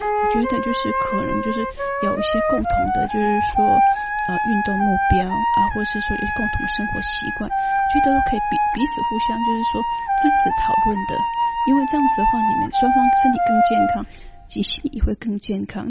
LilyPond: \new Staff \with { instrumentName = "flute" } { \time 4/4 \tempo 4 = 137 gis'4 c''2. | cis''4 dis''4 f''8 fis''8 gis''4 | g''4 gis''2 g''4 | ais''4 gis''2.~ |
gis''4 g''2 gis''4 | ais''2. g''4 | a''4 ais''2 a''4~ | a''4 g''4. f''4. | }